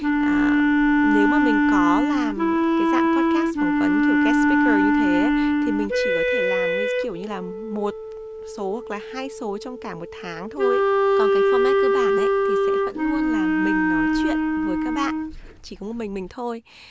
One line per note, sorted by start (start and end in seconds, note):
0.00 2.35 D4
2.35 3.53 E4
3.53 5.89 D4
5.89 7.06 B4
7.06 10.57 A4
10.57 12.92 G4
12.94 15.29 D#4